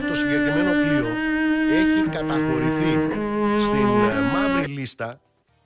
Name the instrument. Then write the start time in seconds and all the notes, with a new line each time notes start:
cello
0.00 D4
1.03 D#4
2.06 D#3
3.14 G#3
4.11 C#4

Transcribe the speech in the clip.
το συγκεκριμένο πλοίο έχει καταχωρηθεί στην ε, μαύρη λίστα